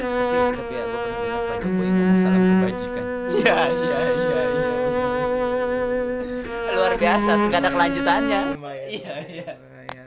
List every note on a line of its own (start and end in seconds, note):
0.00 0.54 B3
0.54 1.61 A#3
1.62 2.69 F#3
2.69 6.44 B3
6.45 6.98 A#3
6.99 7.51 G#3
7.51 8.55 C#4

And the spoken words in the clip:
Tapi tapi ya gue pernah dengar Pak Jokowi Hmm. ngomong salam kebajikan. Iya iya iya iya iya. luar biasa nggak ada kelanjutannya. Lumayan iya iya.